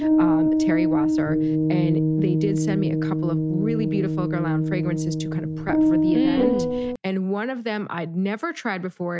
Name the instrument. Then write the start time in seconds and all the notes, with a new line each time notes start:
tuba
0.00 D#4
1.26 D#3
5.68 D#4
6.36 B3